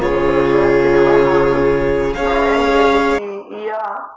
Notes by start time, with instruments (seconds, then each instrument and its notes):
0.00 cello C#3, viola F4, violin G#4 C#5
2.13 cello C#4, viola G#4, violin C#5 F5